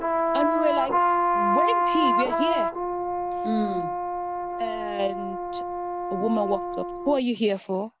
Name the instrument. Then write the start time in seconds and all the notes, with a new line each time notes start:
trombone
0.00 E4
0.91 F4
2.28 E4
2.73 F4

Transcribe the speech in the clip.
And we were like wait he? We're here. Hmm. and a woman walked up who are you here for?